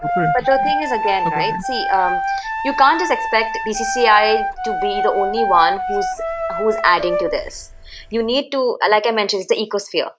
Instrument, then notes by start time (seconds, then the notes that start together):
flute
0.00 F5
0.43 G5
0.80 A5
1.62 G5
2.42 A5
3.73 G5
4.55 F#5
5.35 G5
5.75 F#5
6.16 E5
6.97 D5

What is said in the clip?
be But the thing is, again, go right? See, um, you can't just expect BCCI to be the only one who's who's adding to this. You need to, like I mentioned, it's the ecosphere.